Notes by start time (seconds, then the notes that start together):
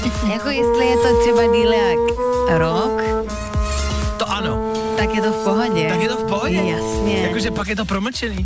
0.00 G#3
0.54 A#3
2.15 B3
2.68 A3
3.25 G#3
4.37 A3
6.52 A2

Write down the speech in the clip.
Jako jestli je to třeba díl jak rok, To ano. tak je to v pohodě. Tak je to v pohodě? Jasně. Jakože pak je to promlčený.